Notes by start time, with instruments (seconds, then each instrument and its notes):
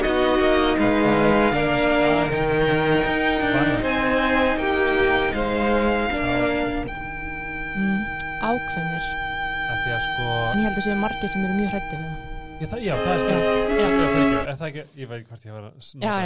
0.00 cello B3, viola D#4, violin F#4 D#5
0.38 cello A#3
0.78 cello G#3, violin B4 F5
1.52 cello A#3, viola D4, violin A#4
2.29 cello D#3, viola D#4, violin G5
3.05 cello D#4
3.41 cello D4
3.81 cello C4, violin C5 G#5
4.56 cello A#3, violin G4 G5
5.33 cello G#3, violin C5 F5
6.10 cello A#3, viola D4, violin A#4
6.86 cello D#3, viola D#4, violin G5
12.92 cello C4, violin G#4 D#5
13.67 viola C#4, violin E5
13.73 cello C#4